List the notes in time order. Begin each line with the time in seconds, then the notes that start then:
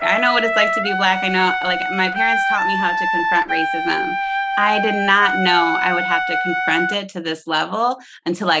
0.00 E5
0.84 F#5
2.15 G5
2.57 A5
3.48 G5
5.20 F#5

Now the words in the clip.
I know what it's like to be black. I know like my parents taught me how to confront racism. I did not know I would have to confront it to this level until I